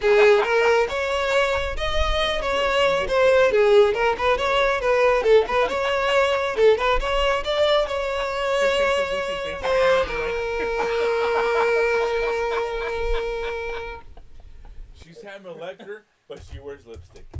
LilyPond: \new Staff \with { instrumentName = "violin" } { \time 4/4 \tempo 4 = 137 gis'4 ais'4 cis''2 | dis''4. cis''4. c''4 | gis'4 ais'8 b'8 cis''4 b'4 | a'8 b'8 cis''2 a'8 b'8 |
cis''4 d''4 cis''2~ | cis''2 c''4 ais'4~ | ais'1~ | ais'1 | }